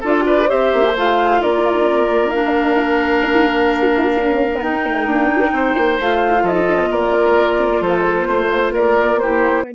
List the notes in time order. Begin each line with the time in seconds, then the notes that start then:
0.00 D4 F4 A4 D5
0.26 B4
0.47 C4 G4 C5 E5
0.72 A#3
0.95 A3 F4 F5
1.42 A#3 A#4 D5
2.30 D4 F5
4.61 D#4 G5
5.06 D4
5.52 C4 C5
5.77 A#3
5.99 A3 F4 F5
6.42 F3 A4 D#5
6.90 A#3 A#4 D5
7.80 F3 A4 C5
8.26 A3 C5
8.72 A#3 A#4 D5
9.19 E4 G4 C5